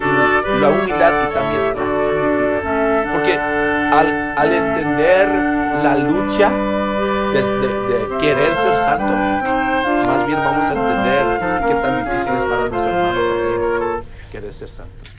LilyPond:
<<
  \new Staff \with { instrumentName = "flute" } { \time 4/4 \tempo 4 = 137 d''4. e''8 fis''4 e''4 | d''2 e''4 fis''4~ | fis''2 e''4 fis''4~ | fis''2 d''2~ |
d''2~ d''8 e''4 f''8~ | f''8 g''2 f''4 g''8~ | g''8 f''2.~ f''8~ | f''8 dis''8 f''4 cis''2 | }
  \new Staff \with { instrumentName = "oboe" } { \time 4/4 a'4 b'8 cis''8 d''4 cis''4 | a'1~ | a'1~ | a'2 b'2~ |
b'2~ b'8 c''4.~ | c''8 b'4 c''4. ais'4~ | ais'8 c''4. a'8 ais'4 gis'8 | ais'4 c''2 ais'8 a'8 | }
  \new Staff \with { instrumentName = "clarinet" } { \time 4/4 fis'4 g'4 a'4. g'8 | fis'2 cis'4 d'4~ | d'2 cis'4 d'4~ | d'1 |
g'2.~ g'8 a'8~ | a'8 d'4 dis'4 f'4 dis'8 | d'8 c'4 f'8 dis'8 cis'8 dis'8 f'8 | fis'4 f'2. | }
  \new Staff \with { instrumentName = "bassoon" } { \time 4/4 d'4 g4 d4 a,4 | d4 d'4 a4 d4~ | d2 a4 d'4~ | d'4 d4 g2~ |
g2~ g8 c'8 b8 a8~ | a8 g4 c'4 d'4 dis'8~ | dis'8 a8 g8 a8 f8 ais8 c'8 cis'8 | c'8 ais8 a8 f8 ais2 | }
>>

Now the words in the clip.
la humildad y también la santidad. Porque al, al entender la lucha de, de, de, querer ser santo, más bien vamos a entender qué tan difícil es para nuestro hermano también querer ser santo.